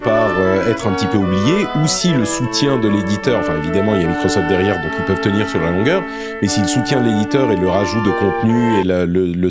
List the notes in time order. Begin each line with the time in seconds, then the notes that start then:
0.00 D4 F#4 A4 D5
0.39 C#4 E4 E5
0.59 B4
0.79 A#3 C#4 C#5 F#5
1.19 B3 F#4 B4 D5
1.42 A3
1.58 G#3 B3 E5
1.81 F#3
1.99 E4 A4
2.05 E3
2.19 G#4 D5
2.40 A3 A4 C#5
2.83 G3
3.21 F#3 D4 D5
3.41 D3
3.65 A3 E5
3.82 C#4
4.01 D3 D4 F#5
4.79 A3 C#4 E5
6.44 D4 F#5
6.86 D3
7.25 D4 A5
7.64 F4 D5
8.04 A#3 G5
8.46 A3 C5 A5
8.66 E4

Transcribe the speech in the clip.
par euh, être un petit peu oublié ou si le soutien de l'éditeur, enfin évidemment il y a Microsoft derrière donc ils peuvent tenir sur la longueur, mais si le soutien de l'éditeur et le rajout de contenu et le,